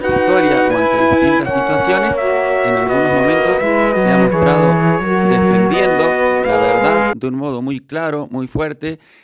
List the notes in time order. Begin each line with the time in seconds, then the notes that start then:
0.00 D#4 F#4 B4 F#5
0.70 E4 G#5
1.43 A#3 C#4 C#5 F#5
2.16 F#4 E5
2.87 B3 B4 D#5
3.25 A#3
3.58 G#3 E4 E5
3.91 F#3 F#4 D#5
4.30 E3 G#4 C#5
4.99 F#3 F#4 A#4
5.72 B3 B4 D#5
6.44 A#3 G#4 F5
6.78 G#3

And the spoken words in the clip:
su historia o ante distintas situaciones, en algunos momentos se ha mostrado defendiendo la verdad de un modo muy claro, muy fuerte